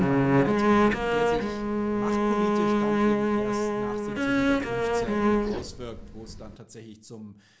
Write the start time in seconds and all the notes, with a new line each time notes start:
0.00 C#3
0.46 G#3
0.93 A#3
1.40 G#3
4.16 C#4
4.63 A#3
5.06 G#3